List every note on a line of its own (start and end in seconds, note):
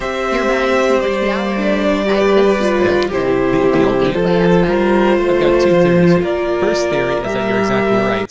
0.00 1.03 C4
0.00 1.55 G4
0.00 2.04 C5
0.00 1.00 E5
1.00 3.11 G3
1.00 3.07 D5
1.57 2.05 D4
2.05 2.56 G4
2.05 3.08 B4
2.59 3.11 F4
3.08 4.14 C3
3.08 4.13 E4
3.08 4.11 G4
3.08 6.22 C5
4.13 4.65 F3
4.13 7.24 F4
4.13 4.66 A4
4.66 5.17 G3
4.66 5.18 A#4
5.17 5.69 A3
5.17 6.21 C5
5.70 6.21 F3
6.21 7.22 A#3
6.21 8.25 A#4
6.21 7.23 D5
7.22 8.25 G3
7.22 8.25 G4
7.22 8.25 E5